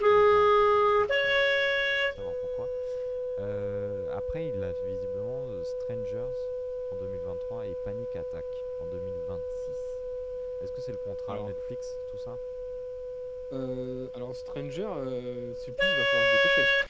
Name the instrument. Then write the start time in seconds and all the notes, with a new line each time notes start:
clarinet
0.00 G#4
1.09 C#5
2.13 B4
15.78 C#5